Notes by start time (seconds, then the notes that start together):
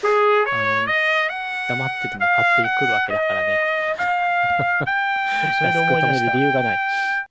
0.03 G#4
0.45 C#5
0.86 D#5
1.29 F#5
2.20 F5
2.64 F#5
3.09 D#5
3.98 F5
4.85 G5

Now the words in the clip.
あの、黙ってても勝手に来るわけだからね。僕それで安く止める思い出した理由がない。